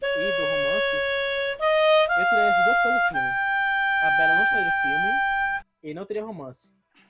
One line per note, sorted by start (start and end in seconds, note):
0.02 1.58 C#5
1.59 2.08 D#5
2.08 3.12 F5
3.12 5.60 G5